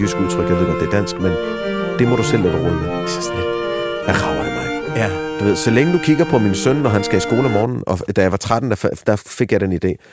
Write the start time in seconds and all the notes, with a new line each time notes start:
0.00 F3 F4 A4 C5
1.19 A#3 A#4 D5
1.41 A3
1.60 G3 G4
1.80 F3
1.99 D#3 F4 F5
2.20 D3
2.43 C3 G4 D#5
2.62 D#4 A4
2.71 G4
2.80 F3 C4 A4
3.01 F4
3.21 A#3 A#4 D5
3.62 G#3
4.00 G3 D#4 D#5
4.22 D#3
4.41 A#3 F5
4.62 D4
4.80 G5
4.87 D#3 D#4
6.26 F3
6.43 G3
6.66 G#3
6.84 A#3 F5
7.22 D4
7.44 G#4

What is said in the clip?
jysk udtryk, jeg ved godt, det er dansk, men det må du selv lægge råd med. Så sådan lidt, hvad rager det mig? Ja. Du ved, så længe du kigger på min søn, når han skal i skole om morgenen, og da jeg var 13, der, der fik jeg den idé.